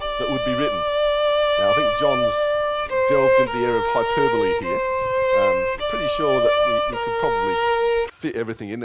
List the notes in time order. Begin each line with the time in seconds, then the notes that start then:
0.00 D5
2.89 C5
3.46 A#4
4.62 C5
5.80 D5
6.92 A#4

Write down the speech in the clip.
that would be written. Now, I think John's delved into the area of hyperbole here. Um, pretty sure that we, we could probably fit everything in.